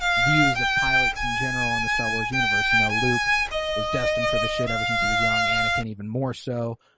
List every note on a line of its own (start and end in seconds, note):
0.00 0.55 F5
0.55 1.13 G5
1.15 2.32 G#5
2.32 2.89 G5
2.89 3.47 G#5
3.51 4.66 D#5
4.66 5.83 F5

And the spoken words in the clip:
views of pilots in general in the Star Wars universe. You know, Luke was destined for the shit ever since he was young. Anakin even more so.